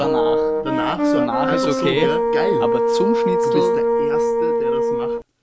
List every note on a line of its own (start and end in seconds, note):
0.00 0.64 D#3
0.64 0.96 D#4
0.96 1.29 D4
1.30 1.94 C4
1.94 5.20 A#3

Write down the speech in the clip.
danach. Danach so. Danach ist einfach okay, So? Geil. Aber zum du Schnitzel, bist der Erste, der das macht.